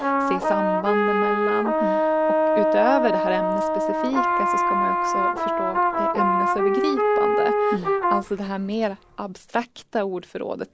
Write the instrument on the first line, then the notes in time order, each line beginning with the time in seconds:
trombone
0.00 C#4
0.42 D#4
0.85 G#4
1.66 D#4
4.15 F4
5.36 E4
5.74 F4
5.93 E4
6.17 F4
6.58 G4
6.96 G#4
7.84 G4
8.02 F4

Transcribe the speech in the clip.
se sambanden mellan. Mm. Och utöver det här ämnesspecifika så ska man också förstå det ämnesövergripande. Mm. Alltså det här mer abstrakta ordförrådet.